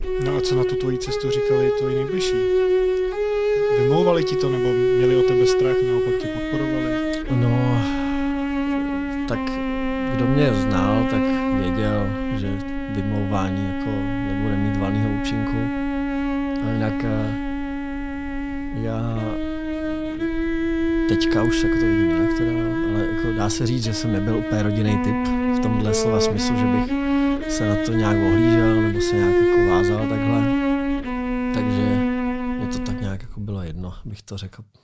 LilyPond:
\new Staff \with { instrumentName = "viola" } { \time 4/4 \tempo 4 = 58 fis'4 gis'4 fis'4 gis'4 | fis'2 dis'4 cis'4~ | cis'4 c'2. | cis'1~ |
cis'2~ cis'8 dis'4 e'8~ | e'2. dis'4 | b4 a8 b8 cis'8 dis'8 e'4 | f'4 cis'4 b2 | }